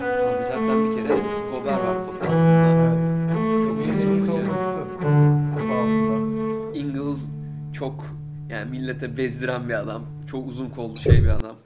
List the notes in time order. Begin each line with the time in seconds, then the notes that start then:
0.00 B3
0.55 A3
1.14 G#3
1.69 F#3
2.26 E3
3.34 A3
3.90 G3
4.47 F#3
5.02 D3
5.59 A3
6.70 D3